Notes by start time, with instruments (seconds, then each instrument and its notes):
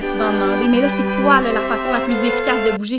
0.00 cello B3, viola D4, violin G4 G5
0.70 cello G3, viola G4, violin B4
1.41 cello C4, violin C5 E5
2.08 cello B3, viola A4, violin F5
2.45 cello A3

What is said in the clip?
souvent demander, mais là, c'est quoi, la façon la plus efficace de bouger?